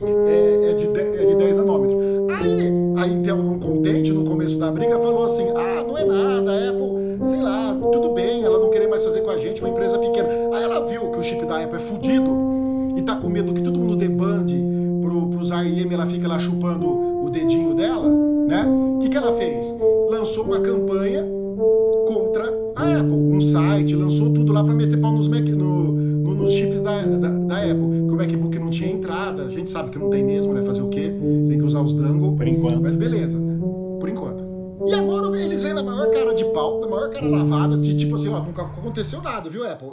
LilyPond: \new Staff \with { instrumentName = "tuba" } { \time 4/4 \tempo 4 = 50 gis4 g4 f4 dis4 | ais4 g4 c'8 ais8 a4 | ais2 c'4 f4~ | f2 f'8 e'8 d'8 c'8 |
ais8 a8 g4 a4 d4~ | d2 g8 f8 e4 | fis4 g4 d4 e4 | fis4 g4 a4 d4 | }